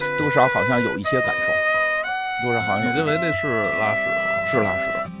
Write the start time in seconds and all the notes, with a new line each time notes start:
0.00 B4
1.04 D#5
2.03 F#5
3.06 E5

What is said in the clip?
多少好像有一些感受，多少好像。你认为那是拉屎吗？是拉屎，